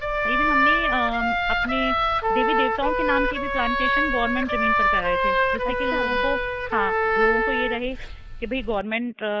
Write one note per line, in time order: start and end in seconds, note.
0.00 1.11 D5
1.12 1.67 F5
1.67 2.22 E5
2.22 2.77 A4
2.81 3.34 B4
3.34 4.45 C#5
4.47 5.03 D5
5.03 5.58 C5
5.58 6.69 B4
6.70 7.81 A4